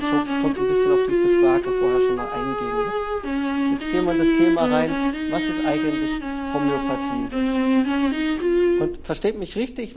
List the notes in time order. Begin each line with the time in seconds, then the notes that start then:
0.00 D4
0.26 C#4
0.56 F#4
1.08 F4
1.63 F#4
2.17 G#4
3.24 C#4
3.80 D#4
4.08 E4
4.58 B3
4.87 C#4
5.13 D#4
6.20 C#4
7.31 C4
7.85 C#4
8.11 D#4
8.40 F4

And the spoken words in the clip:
Ich hoffe, ich konnte ein bisschen auf diese Frage vorher schon mal eingehen jetzt. Jetzt gehen wir in das Thema rein, was ist eigentlich Homöopathie? Und versteht mich richtig,